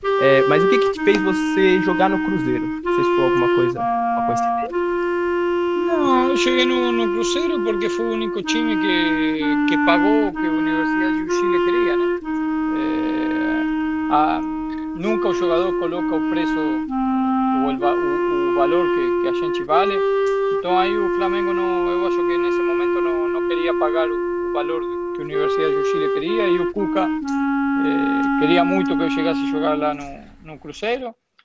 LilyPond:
\new Staff \with { instrumentName = "clarinet" } { \time 4/4 \tempo 4 = 64 g'4 dis'2 f'4 | ais4 f'2.~ | f'4 dis'4 d'4 dis'4 | f'4 dis'2. |
f'4 dis'4 c'4 f'4~ | f'4 g'4 f'2~ | f'2. g'4 | f'8 dis'8 cis'2. | }